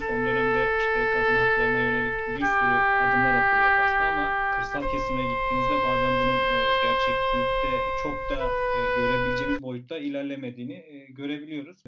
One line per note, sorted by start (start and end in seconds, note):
0.00 2.40 A4
2.40 4.80 G4
4.81 8.38 C5
8.38 9.58 B4